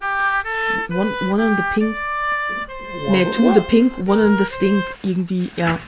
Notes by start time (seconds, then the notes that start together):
0.00 G4
0.43 A4
0.89 B4
1.37 G4
1.80 D5
2.68 C5
4.06 A#4
4.50 C5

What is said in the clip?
One, one in the pink. Nee, two in the pink, one in the stink. Irgendwie, ja.